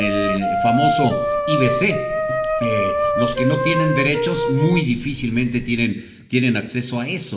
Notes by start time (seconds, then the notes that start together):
0.00 D#5
0.40 F5
1.09 D5
1.88 D#5
2.60 D5
3.35 C5
4.12 A#4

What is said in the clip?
el famoso IBC. Eh, los que no tienen derechos muy difícilmente tienen tienen acceso a eso.